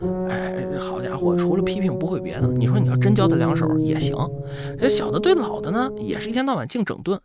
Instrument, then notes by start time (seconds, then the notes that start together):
tuba
0.01 F#3
1.19 F3
1.59 F#3
2.40 B2
3.19 E3
3.59 D#3
4.00 C#3
4.80 G#3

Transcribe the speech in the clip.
哎，好家伙，除了批评不会别的。你说你要真教他两手也行。这小的对老的呢，也是一天到晚净整顿。